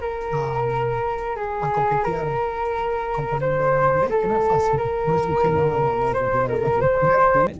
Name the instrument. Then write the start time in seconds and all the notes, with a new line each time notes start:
flute
0.00 A#4
1.36 G#4
2.03 A#4
3.40 C5
4.09 A4
4.77 A#4
6.13 C5
6.48 A#4
6.81 C5